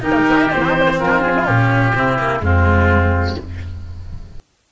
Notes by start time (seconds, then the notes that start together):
0.00 D#3 D#4 G4 A#4
0.50 E3 C4 C5
0.99 F3 F4 A#4
1.22 G#4
1.44 A#2 C#4 G4
1.94 C3 C4 E4
2.18 A#3
2.39 F2 G#3 C4 F4